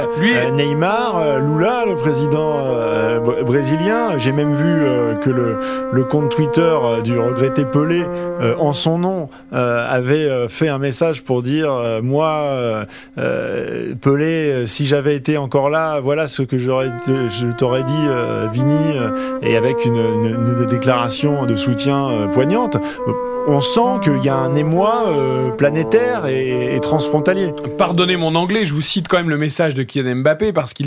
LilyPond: \new Staff \with { instrumentName = "bassoon" } { \time 4/4 \tempo 4 = 68 ais4 a4 ais4 dis4 | dis'4 d'4 c'4 ais4 | c'4 f4 c'2~ | c'1~ |
c'2. f'4 | e'4 d'8 c'8 ais4 c'4 | cis'4 d'4 b4 g8 e8 | a4 a,4 d2 | }